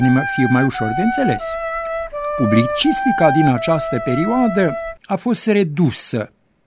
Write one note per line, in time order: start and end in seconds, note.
0.00 0.70 G5
0.71 1.38 F#5
1.38 2.09 E5
2.11 2.82 D5
2.82 3.53 G5
3.54 4.95 E5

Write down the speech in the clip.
ne fie mai ușor de înțeles. Publicistica din această perioadă a fost redusă,